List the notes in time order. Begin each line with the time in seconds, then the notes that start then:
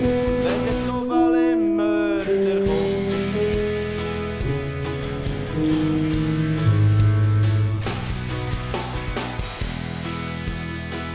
0.00 B3
1.11 E4
2.25 G3
3.31 G#3
4.44 C#3
5.53 D#3
6.64 G#2